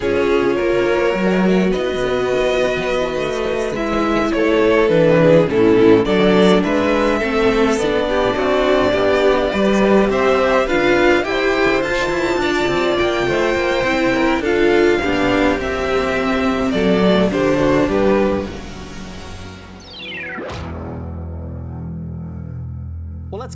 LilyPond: <<
  \new Staff \with { instrumentName = "violin" } { \time 4/4 \tempo 4 = 104 cis''2. dis''4~ | dis''2~ dis''8 e''4 cis''8~ | cis''8 b'4 a'4 d''4 e''8~ | e''4. d''2~ d''8~ |
d''4. e''4 f''4 g''8~ | g''8 a''2 g''4.~ | g''4 f''2 e''4~ | e''4 d''4 c''4 b'4 | }
  \new Staff \with { instrumentName = "violin" } { \time 4/4 gis'4 ais'2 b'4~ | b'2.~ b'8 a'8~ | a'4 gis'8 e'4 a'4 b'8~ | b'8 a'4. g'8 fis'4 g'8~ |
g'8 b'4 c''4 b'4 c''8~ | c''4. d''4. c''4~ | c''8 ais'8 a'4 g'2~ | g'4 a'4 g'8 fis'8 g'4 | }
  \new Staff \with { instrumentName = "viola" } { \time 4/4 f'2 fis'2~ | fis'2~ fis'8 e'4.~ | e'8 d'4 cis'4 d'4.~ | d'8 c'4 d'2~ d'8~ |
d'8 g'2 f'4 g'8~ | g'8 f'2.~ f'8 | e'4 f'4 d'4 c'4~ | c'4. a8 d'2 | }
  \new Staff \with { instrumentName = "cello" } { \time 4/4 cis'4 ais4 fis4 b4~ | b4. a4 gis4 a8~ | a8 e4 a,4 fis4 gis8~ | gis8 a4 b4 c'4 b8~ |
b8 g4 c'4 d'4 e'8~ | e'8 f'8 e'8 d'8 c'8 ais8 a8 ais8 | c'4 d'4 b4 c'4~ | c'4 fis4 d4 g4 | }
>>